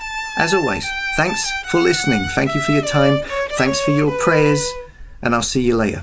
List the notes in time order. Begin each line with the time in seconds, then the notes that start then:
0.00 A5
0.81 G5
1.27 A5
1.44 G5
1.63 F#5
2.45 E5
2.82 D5
3.28 C#5
3.49 D5
3.57 E5
3.65 C#5
4.06 B4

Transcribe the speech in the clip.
As always, thanks for listening. Thank you for your time. Thanks for your prayers, and I'll see you later.